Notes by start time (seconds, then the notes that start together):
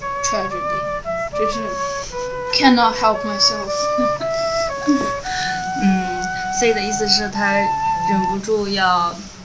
0.00 C#5
0.49 D5
1.04 E5
1.32 D5
1.52 C#5
2.10 B4
3.13 C#5
3.66 D5
4.19 E5
4.68 C#5
5.22 F#5
7.32 A5